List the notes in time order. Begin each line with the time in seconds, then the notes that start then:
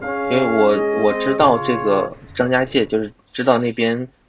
0.00 C#4 G#4 F5
0.69 G#3 D#5
1.06 C4
1.40 C#3 F4 C#5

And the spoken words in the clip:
因为我我知道这个张家界就是知道那边